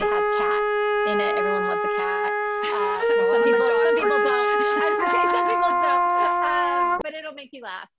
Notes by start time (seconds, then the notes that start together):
0.00 G#4
2.99 A#4
4.01 G#4
5.00 F4